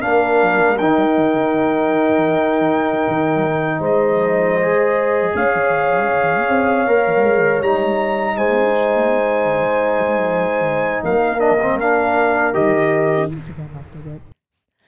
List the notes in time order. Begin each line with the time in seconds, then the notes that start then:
0.00 A#3 D4 A#4 F5
0.78 D#4 G5
3.07 D#3
3.79 G#3 C5 D#5
4.61 G#4
5.34 C#4 C#5 F5
6.48 C4
6.86 A#3 A#4
7.23 G#3
7.60 G3 D#4 A#5
8.36 G#3 C5 G#5
11.03 A#3 A#4 F5
11.38 D4 D#5
11.62 C4
11.80 D4 F5
12.53 D#3 G4 D#5